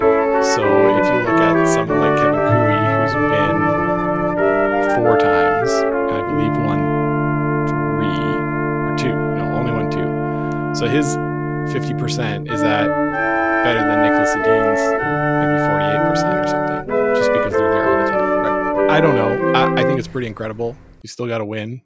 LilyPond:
<<
  \new Staff \with { instrumentName = "flute" } { \time 4/4 \tempo 4 = 96 a'4 b'4 cis''4 d''8. e''16~ | e''4 d''2 e''8 f''16 g''16 | f''4 e''8 d''2~ d''8~ | d''1~ |
d''1~ | d''4 g''4 fis''4 e''4 | fis''2. e''8 d''8 | c''4 d''4 b'4 c''4 | }
  \new Staff \with { instrumentName = "trumpet" } { \time 4/4 e'8 fis'8 g'8 b'8 a'8 g'8 fis'8. g'16 | a'2. ais'4 | a'4 g'8 f'2~ f'8~ | f'1~ |
f'1 | a'1~ | a'2. b'4 | a'2 g'2 | }
  \new Staff \with { instrumentName = "horn" } { \time 4/4 cis'4 d'4 e'4 a8 d'8~ | d'8 cis'8 d'2.~ | d'4 cis'4 a2~ | a1~ |
a1 | d'4 e'4 d'4 cis'4 | d'2. b4 | e'4 d'2 c'4 | }
  \new Staff \with { instrumentName = "tuba" } { \time 4/4 a4 g8 fis8 e4 d4 | a,4 d8 e8 f4 g4 | a2 d2~ | d1~ |
d1 | d'4 cis'4 d'4 a4 | d4. e8 fis4 gis4 | a8 g8 fis4 g4 e4 | }
>>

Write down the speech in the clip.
So if you look at someone like Kevin Koe, who's been four times, and I believe won three or two, no, only won two. So his 50% is that better than Nicholas Edin's maybe 48% or something, just because they're there all the time. Right. I don't know. I, I think it's pretty incredible. You still got to win.